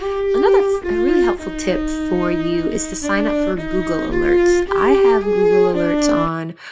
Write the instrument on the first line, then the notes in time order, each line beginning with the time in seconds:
viola
0.00 G4
0.83 F4
1.38 D#4
3.01 D4
3.58 D#4
4.11 F4
4.68 G4
5.22 G#4
5.73 D4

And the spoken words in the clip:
Another really helpful tip for you is to sign up for Google Alerts. I have Google Alerts on